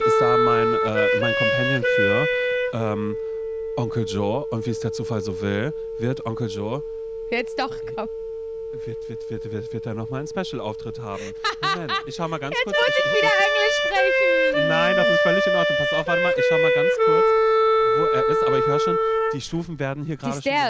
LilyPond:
\new Staff \with { instrumentName = "clarinet" } { \time 4/4 \tempo 4 = 99 a'4. b'8 cis''4 b'4~ | b'8 a'2.~ a'8~ | a'1~ | a'1~ |
a'1~ | a'4 d''2 c''4 | d''2~ d''8 c''8 b'4 | a'1 | }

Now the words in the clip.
ist da mein, äh, mein Companion für ähm, Onkel Joe und wie es der Zufall so will, wird Onkel Joe, Jetzt doch, komm. wird, wird, wird, wird, wird er nochmal einen Special-Auftritt haben. Moment, ich schau mal ganz Jetzt kurz. muss ich wieder Englisch sprechen. Nein, das ist völlig in Ordnung. Pass auf, warte mal, ich schau mal ganz kurz, wo er ist, aber ich höre schon, die Stufen werden hier gerade schon Stairs.